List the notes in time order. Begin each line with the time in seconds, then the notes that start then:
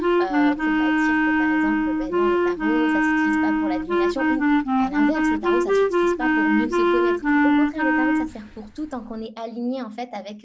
0.00 F4
0.29 D4
0.56 D#4
2.08 F4
2.56 D#4
3.87 F4
4.15 D#4
4.37 D4
4.63 C4
4.90 D4
5.11 D#4
5.42 F4
5.65 G4
5.90 F4
6.17 D#4
6.69 F4
7.20 D4
7.75 D#4